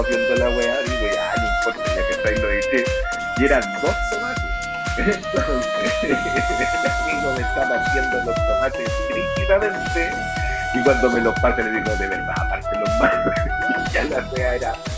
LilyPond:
\new Staff \with { instrumentName = "clarinet" } { \time 4/4 \tempo 4 = 138 c''4 cis''4 dis''4 f''4 | dis''8 cis''8 c''2 f''4~ | f''1 | dis''2 f''2~ |
f''4 fis''2 e''4 | cis''2 fis''2~ | fis''1~ | fis''4 e''2 fis''4 | }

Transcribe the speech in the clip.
haciendo la weá, digo, ya, no importa, ya que estáis lo eché. Y eran dos tomates. Entonces, el amigo me está partiendo los tomates rígidamente. Y cuando me los parte le digo, de verdad, aparte los más. Ya la weá era